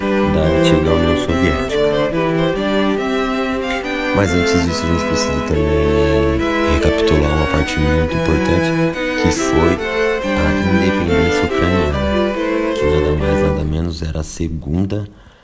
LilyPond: <<
  \new Staff \with { instrumentName = "violin" } { \time 4/4 \tempo 4 = 141 b'4 c''4 d''4 e''4 | d''8 c''8 b'8 c''8 d''4 e''4~ | e''8 f''8 g''4 f''4 e''4~ | e''4 cis''2 e''4 |
d''8 cis''8 fis''2 gis''4~ | gis''4 fis''4 e''4 fis''4 | g''2 f''4 e''4 | d''4 c''2 b'4 | }
  \new Staff \with { instrumentName = "violin" } { \time 4/4 g'1 | d''4 g'2.~ | g'2 a'4 b'4~ | b'4 a'2 b'4 |
a'4 cis''4 b'2~ | b'4. a'8 g'4 c''4~ | c''4 b'4 a'4 g'8 a'8 | b'2 a'4 g'4 | }
  \new Staff \with { instrumentName = "viola" } { \time 4/4 d'4 e'4 d'4 c'8 b8 | a4 e'4 d'4 c'4~ | c'4 d'4 c'4 b4~ | b4 e'2.~ |
e'4. cis'8 dis'4 e'4~ | e'4 dis'4 e'4 a'4 | d'4 e'8 d'8 c'8 d'8 e'8 fis'8 | g'8 f'8 e'4 fis'4 d'4 | }
  \new Staff \with { instrumentName = "cello" } { \time 4/4 g4 e4 b,4 c4 | d4 e4 g4 c'4~ | c'4 b4 a4 gis4~ | gis4 a2 gis4 |
a4 ais4 b4 e8 fis8 | e4 b4 c'8 b8 a4 | g2 a8 b8 c'4 | g4 a4 d4 g4 | }
>>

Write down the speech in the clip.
da antiga União Soviética. Mas antes disso, a gente precisa também recapitular uma parte muito importante que foi a independência ucraniana, que nada mais, nada menos era a segunda